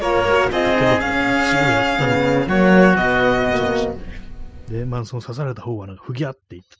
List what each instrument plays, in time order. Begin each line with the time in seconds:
0.00 cello A#3, horn F4, oboe A#4, violin C#5
0.30 horn F#4
0.51 cello C4, horn F4, oboe G#4, violin D#5
0.74 horn D#4
1.00 cello C#4, horn C#4, violin F5
1.98 cello C#3, horn B3
2.47 cello F#3, horn A#3, oboe F#4, violin C#5
2.96 cello B2, horn B3, violin D#5
3.49 horn A#3